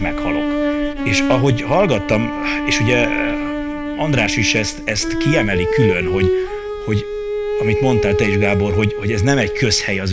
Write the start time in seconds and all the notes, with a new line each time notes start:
0.00 D4
0.95 C#4
1.46 D4
5.01 E4
5.50 A4
5.98 F#4
6.45 G#4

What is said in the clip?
meghalok. És ahogy hallgattam, és ugye András is ezt, ezt kiemeli külön, hogy, hogy amit mondtál te is, Gábor, hogy, hogy ez nem egy közhely az